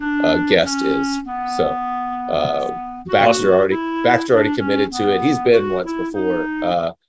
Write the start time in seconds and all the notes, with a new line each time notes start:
0.00 D4
0.63 C#4
1.24 B3
3.06 F#4
3.68 E4
4.32 D4
4.58 C#4
4.90 B3
5.51 F#4
5.83 E4
6.12 D#4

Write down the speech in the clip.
uh, guest is. So uh, Baxter Awesome. already Baxter already committed to it. He's been once before, uh,